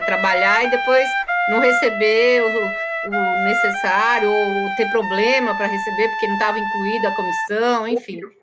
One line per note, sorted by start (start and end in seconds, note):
0.00 0.29 E5
0.29 0.60 F5
0.63 1.25 G5
1.27 1.84 F5
1.84 3.09 E5
3.11 3.73 F5
3.73 4.98 G5
5.01 7.48 A5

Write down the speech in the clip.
Trabalhar e depois não receber o, o necessário, ou ter problema para receber porque não estava incluída a comissão, enfim.